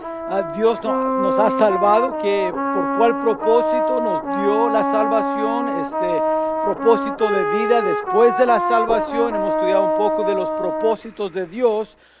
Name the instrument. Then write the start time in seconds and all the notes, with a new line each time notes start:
trombone
0.00 E4
0.84 C4
1.67 F4
2.10 D#4
2.54 C#4
3.41 D#4
4.23 C#4
5.91 D#4
6.76 C#4
7.18 G#4
8.06 F#4
8.46 F4
8.90 D#4
9.08 C#4
9.29 D#4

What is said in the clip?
ah, Dios nos ha salvado, que por cuál propósito nos dio la salvación, este propósito de vida después de la salvación. Hemos estudiado un poco de los propósitos de Dios